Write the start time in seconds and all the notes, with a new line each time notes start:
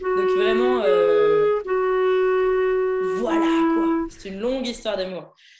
0.00 F#4
0.80 G#4
1.64 F#4
3.26 E4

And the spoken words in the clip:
Donc vraiment voilà quoi. C'est une longue histoire d'amour